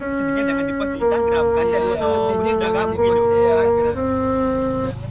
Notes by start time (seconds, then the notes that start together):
0.00 C#4
0.99 A#3
1.98 A3
2.96 A#3
3.93 C4